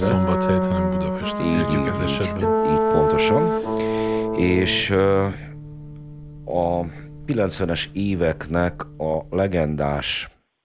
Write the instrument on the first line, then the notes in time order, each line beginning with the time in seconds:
bassoon
0.00 F#3
1.20 G#3
2.41 A3
3.62 A2
4.81 D3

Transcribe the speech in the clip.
nem Szombathelyt, hanem Budapestet így, értjük ez így, esetben. Így pontosan. És a 90-es éveknek a legendás